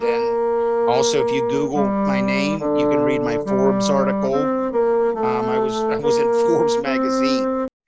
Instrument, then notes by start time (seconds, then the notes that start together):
bassoon
0.00 A#3
1.74 G3
2.58 D3
3.44 G3
4.31 C4
4.71 A#3
5.14 A3
6.02 A#3
6.83 C4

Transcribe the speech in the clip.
then also, if you Google my name, you can read my Forbes article. Um, I was I was in Forbes magazine,